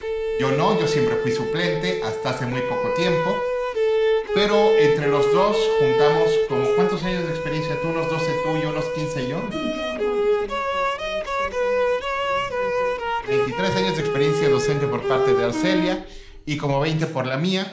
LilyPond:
\new Staff \with { instrumentName = "violin" } { \time 4/4 \tempo 4 = 120 a'1~ | a'4 b'2~ b'8 a'8~ | a'8 gis'8 a'4 gis'4 a'4~ | a'4 gis'4 b'2~ |
b'2. dis''4 | gis'4 cis''4 dis''8 cis''8 b'4 | cis''4 b'4 ais'8 gis'8 ais'4 | gis'2 g'4 dis'4 | }